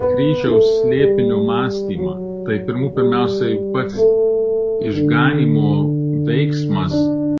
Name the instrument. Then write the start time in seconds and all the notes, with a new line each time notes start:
tuba
0.00 B3
0.50 A3
0.98 G3
1.97 F#3
2.95 G3
3.95 A3
4.93 D3
6.90 D4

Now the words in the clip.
kryžiaus slėpinio mąstymą. Tai pirmų pirmiausiai pats išganimo veiksmas